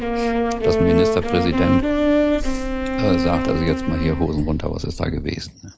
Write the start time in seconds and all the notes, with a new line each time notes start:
0.00 A#3
0.61 A3
1.23 A#3
1.51 C4
1.82 D4
2.43 C4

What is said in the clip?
dass ein Ministerpräsident äh, sagt, also jetzt mal hier Hosen runter, was ist da gewesen?